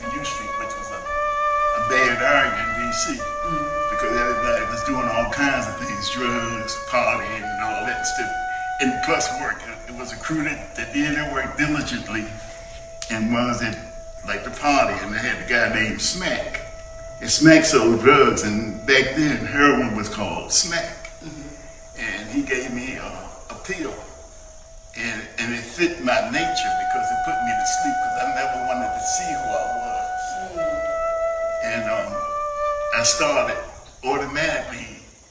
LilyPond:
\new Staff \with { instrumentName = "flute" } { \time 4/4 \tempo 4 = 57 cis''4 d''4 e''4 d''4~ | d''4 cis''2 fis''4~ | fis''4 e''2.~ | e''1~ |
e''1~ | e''1~ | e''4 fis''2.~ | fis''4 e''4. d''4. | }